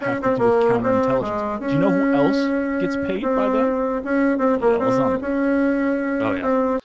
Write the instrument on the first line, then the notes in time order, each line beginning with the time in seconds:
bassoon
0.00 C#4
0.22 C4
0.38 A#3
0.83 C4
1.20 G#3
1.59 C#4
3.21 C4
4.04 C#4
4.38 C4
4.60 A#3
4.78 C4
5.21 C#4
6.41 C4